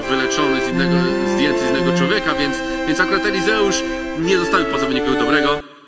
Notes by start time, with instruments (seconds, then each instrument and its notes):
0.00 cello E4, viola G4, violin C5 G5
0.71 cello F3, viola F4, violin A5
1.08 cello G3
1.43 cello A3
1.78 cello F3
2.09 cello C4, viola E4, violin G5
4.22 cello C#4, violin A4 A5
4.56 violin E5
4.91 viola D4, cello D4, violin F#5